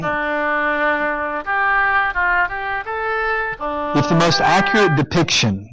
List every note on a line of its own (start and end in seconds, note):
0.01 1.44 D4
1.44 2.14 G4
2.14 2.48 F4
2.48 2.84 G4
2.85 3.56 A4
3.59 4.29 D4
4.29 5.00 G4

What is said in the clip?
end. If the most accurate depiction